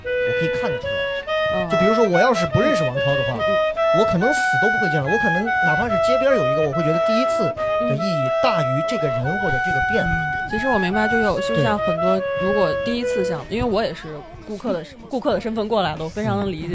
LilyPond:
\new Staff \with { instrumentName = "clarinet" } { \time 4/4 \tempo 4 = 143 b'2 cis''4 dis''4 | e''4 fis''8 e''8 dis''4 cis''4 | dis''4 e''4 fis''2 | gis''4 fis''4 e''4 dis''4 |
e''2 dis''4 e''4~ | e''2 fis''2~ | fis''4 gis''4 fis''4 cis''4 | dis''8 e''8 cis''2 b'4 | }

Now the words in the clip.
我可以看得出来。嗯就比如说，我要是不认识王超的话我可能死都不会见了。我可能哪怕是街边有一个，我会觉得第一次嗯的意义大于这个人或者这个店。其实我明白，就有就像很多，如果第一次想，因为我也是顾客的顾客的身份过来的，我非常能理解。